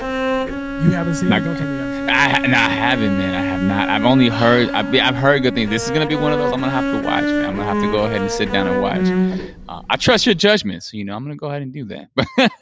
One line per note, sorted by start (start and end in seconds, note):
0.00 0.47 C4
0.49 5.65 C#4
5.66 6.11 A#3
6.11 6.58 B3
6.59 7.04 C#4
7.04 7.50 D4
7.56 7.98 G#3
7.98 8.45 A#3
8.49 8.91 B3
8.91 9.38 F#3